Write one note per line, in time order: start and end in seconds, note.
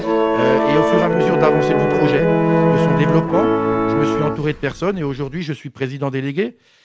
0.00 1.10 A3
0.00 1.64 A3
0.00 1.09 E4
0.00 0.55 C#5
0.55 1.07 D5
1.07 2.19 D3
1.07 2.20 F#4
1.07 3.25 B4
1.64 1.91 G#3
1.93 2.18 F#3
2.18 3.28 E3
2.18 3.27 G#3
2.18 4.38 E4
3.29 4.38 A2
3.29 4.39 C#4
3.29 4.39 A4